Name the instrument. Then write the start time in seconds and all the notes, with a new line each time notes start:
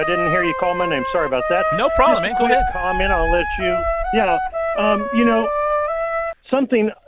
flute
0.00 D#5
0.42 C5
1.36 D#5
1.82 E5
2.27 F#5
2.70 G#5
3.59 E5
4.03 F#5
4.52 E5
4.75 D5
4.97 C#5
5.43 D5
5.87 E5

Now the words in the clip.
I didn't hear you call my name. Sorry about that. No problem, man. Go ahead. Comment. I'll let you. Yeah. Um, you know, something